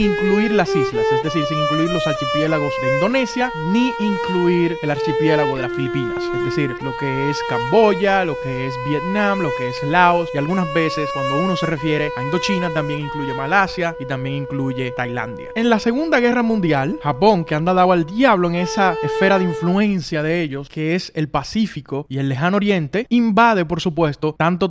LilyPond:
\new Staff \with { instrumentName = "violin" } { \time 4/4 \tempo 4 = 97 gis'4 g'8 a'8 d''4 dis''8 d''8 | c''4 ais'2. | a'4 f'2 ais'4~ | ais'4 b'2.~ |
b'4 cis''2 b'4~ | b'4 ais'4 b'2~ | b'1~ | b'2 a'2 | }